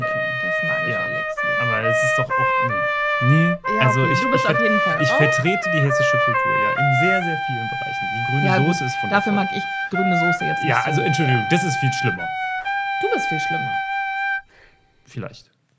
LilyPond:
\new Staff \with { instrumentName = "trumpet" } { \time 4/4 \tempo 4 = 133 dis''2. d''4 | dis''4 c''4 d''2 | c''2 d''4 dis''4 | f''8 dis''8 d''4 c''4 f''4 |
g''1~ | g''2 f''4 g''4~ | g''2. fis''4 | g''1 | }